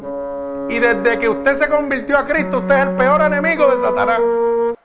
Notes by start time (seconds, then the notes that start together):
0.00 C#3
2.36 F#3
3.55 B3
4.14 A#3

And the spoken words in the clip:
Y desde que usted se convirtió a Cristo, usted es el peor enemigo de Satanás.